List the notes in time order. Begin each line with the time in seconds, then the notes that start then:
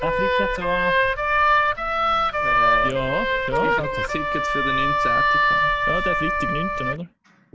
0.00 B4
0.60 C5
1.16 D5
1.76 E5
2.32 D5
2.94 C5
3.51 A#4
3.82 C5
4.08 D5